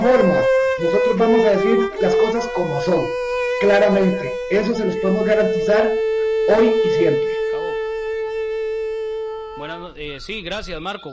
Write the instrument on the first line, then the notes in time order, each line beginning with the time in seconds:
violin
0.00 C5
0.78 B4
1.18 A4
1.54 G4
1.96 A4
2.35 B4
4.73 A4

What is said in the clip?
forma, nosotros vamos a decir las cosas como son, claramente. Eso se los podemos garantizar hoy y siempre. Cabo. Bueno, eh, sí, gracias Marco,